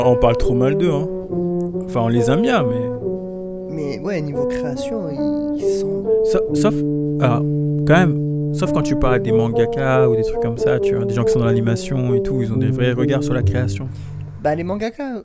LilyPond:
\new Staff \with { instrumentName = "tuba" } { \time 4/4 \tempo 4 = 139 b4 g4 fis4 f4 | fis4 ais4 b4 fis4~ | fis2 b4 cis'4 | d'4 g4 a4 d4~ |
d1 | d'4 g8 a8 ais4 a4 | ais8 a8 g4 a8 g8 fis4 | g4 c4 d4 g,4 | }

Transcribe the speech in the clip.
on parle trop mal d'eux. Hein. Enfin, on les aime bien, mais. Mais ouais, niveau création, ils sont. Sauf, sauf- alors, quand même, sauf quand tu parles des mangaka ou des trucs comme ça, tu vois, des gens qui sont dans l'animation et tout, ils ont des vrais regards sur la création. Bah, les mangaka,